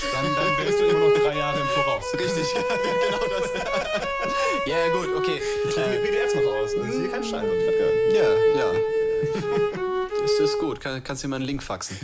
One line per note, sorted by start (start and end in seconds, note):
0.00 0.64 C#5
0.64 1.31 G#4
1.32 1.99 C#5
2.00 3.65 B4
3.65 3.82 C#5
3.84 4.01 D#5
4.02 4.69 C#5
4.69 5.02 B4
5.03 5.37 F#4
5.38 7.39 G#4
7.39 9.40 A4
9.40 9.74 G#4
9.76 10.09 F#4
10.09 10.77 G#4